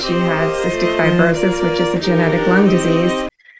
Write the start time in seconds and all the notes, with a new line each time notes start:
0.00 C4 G4 C5 D#5
0.38 A#3
0.69 A3 F4
1.03 F3
1.30 A#3 A#4 D5
1.98 D#4 G4 A#4
2.33 D4
2.64 C4 D#5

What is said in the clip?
She had cystic fibrosis, which is a genetic lung disease.